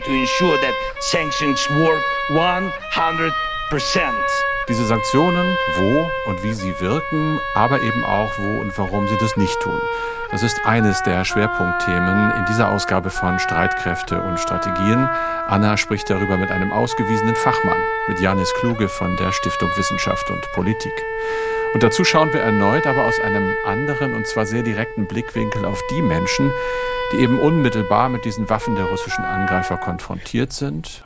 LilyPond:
\new Staff \with { instrumentName = "oboe" } { \time 4/4 \tempo 4 = 64 c''4 cis''2 dis''4 | cis''4 c''2 cis''4~ | cis''4. c''8 ais'4 gis'8 fis'8 | f'2 fis'4 e'4~ |
e'4 gis'4 a'4. b'8 | cis''2 a'2~ | a'2. b'4~ | b'2~ b'8 ais'8 fis'4 | }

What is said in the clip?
to ensure that sanctions work 100%. Diese Sanktionen, wo und wie sie wirken, aber eben auch wo und warum sie das nicht tun. Das ist eines der Schwerpunktthemen in dieser Ausgabe von Streitkräfte und Strategien. Anna spricht darüber mit einem ausgewiesenen Fachmann, mit Janis Kluge von der Stiftung Wissenschaft und Politik. Und dazu schauen wir erneut, aber aus einem anderen und zwar sehr direkten Blickwinkel auf die Menschen, die eben unmittelbar mit diesen Waffen der russischen Angreifer konfrontiert sind